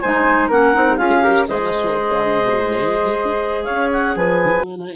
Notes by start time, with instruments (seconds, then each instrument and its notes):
0.00 bassoon G#3, clarinet D#4 G#5, flute C5
0.47 bassoon A#3, clarinet C#4 F#5, flute A#4
0.73 bassoon C4, clarinet D#4
0.96 bassoon C#4, clarinet F4 F5, flute G#4
1.21 clarinet G4, flute A#4
1.47 bassoon G#3, clarinet G#4 D#5, flute C5
3.64 bassoon C#4, flute C#5, clarinet F5
3.92 clarinet F#5
4.16 bassoon F3, flute B4, clarinet G#5